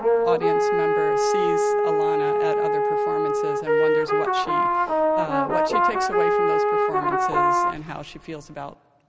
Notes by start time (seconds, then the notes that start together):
0.00 A#3
0.40 G#4
3.66 A#4
4.08 G#4
4.26 F#4
4.47 F4
4.88 D#4
5.28 C#4
5.50 D#4
5.72 F4
5.94 F#4
6.12 G#4
6.92 F#4
7.03 F4
7.12 F#4
7.34 F4